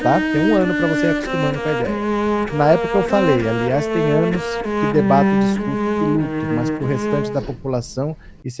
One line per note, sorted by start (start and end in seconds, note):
0.00 0.61 D#4
0.61 1.23 D4
1.25 1.54 C4
1.54 1.85 A#3
1.86 2.48 G#3
2.48 3.09 A#3
3.09 3.40 C4
3.40 3.71 A#3
3.71 4.33 A3
4.34 4.64 A#3
4.64 4.94 G#3
4.94 5.56 G3
5.58 6.19 G#3
6.19 6.80 D#3
6.80 7.42 G#3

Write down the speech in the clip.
tá? Tem um ano para você ir acostumando com a ideia. Na época eu falei, aliás, tem anos que debato, discuto e luto, mas para o restante da população isso